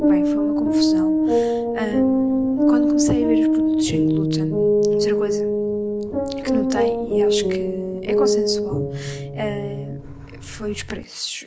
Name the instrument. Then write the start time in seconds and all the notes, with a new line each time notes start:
tuba
0.00 D4
0.65 D#4
1.27 A#3
1.92 C4
2.57 D4
3.21 D#4
3.89 D#3
4.50 G#3
6.12 C#4
6.45 C4
6.75 A#3
7.09 G#3
7.41 F#3
8.05 G#3
8.72 C#3